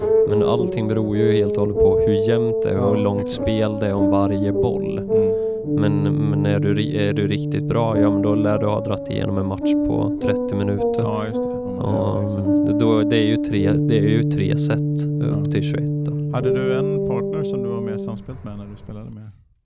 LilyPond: \new Staff \with { instrumentName = "tuba" } { \time 4/4 \tempo 4 = 106 a8 gis8 fis4 gis4 a4~ | a4 b4 cis'4 d'4 | g4 a4 d2~ | d2 d'4 cis'4~ |
cis'4 d'4 b4 ais4 | b4 cis'4 d'2 | d1~ | d4 g2. | }